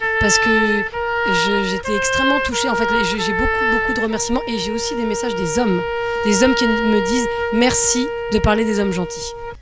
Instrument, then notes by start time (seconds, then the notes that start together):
oboe
0.00 A4
0.92 A#4
1.84 C5
2.51 A#4
3.17 A4
4.08 A#4